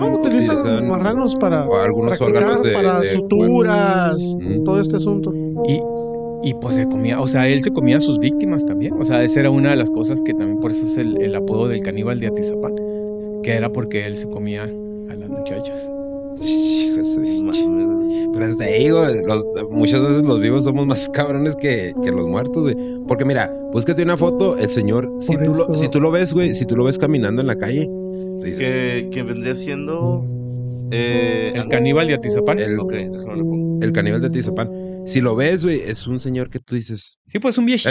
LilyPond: \new Staff \with { instrumentName = "tuba" } { \time 4/4 \tempo 4 = 54 dis'8 cis'8 c'8 ais8 gis8 g8 f4 | dis4 ais4 c'4 d'4 | dis'2 g4 gis4~ | gis4.~ gis16 cis'4 dis'4 e'16~ |
e'8. a4 d'4 cis'4 b16~ | b8. cis'4 b4 cis'4 fis16~ | fis2. b,4 | b8 ais8 gis8 fis8 e4 fis4 | }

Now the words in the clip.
Utilizan- Utilizan, utilizan marranos para algunos órganos de. para de- suturas, todo este asunto. Y, y pues se comía, o sea, él se comía a sus víctimas también. O sea, esa era una de las cosas que también por eso es el, el apodo del caníbal de Atizapán, que era porque él se comía a las muchachas. Hijo de. Pero hasta te digo, los, muchas veces los vivos somos más cabrones que, que los muertos, güey. Porque mira, búscate una foto, el señor, si tú, lo, si tú lo ves, güey, si tú lo ves caminando en la calle, dices, Que, que vendría siendo eh, El an- caníbal de Atizapán. el, Ok, déjame le pongo. el caníbal de Atizapán. Si lo ves, güey, es un señor que tú dices, Sí, pues un viejito.